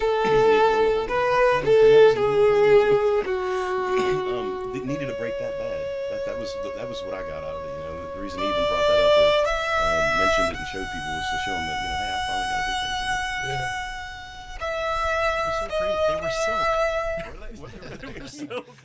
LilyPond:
\new Staff \with { instrumentName = "violin" } { \time 4/4 \tempo 4 = 111 a'2 b'4 a'4 | gis'2 fis'2~ | fis'4 cis''2.~ | cis''2.~ cis''8 d''8~ |
d''4. e''2 fis''8~ | fis''1~ | fis''2. e''4~ | e''4 dis''4 e''2 | }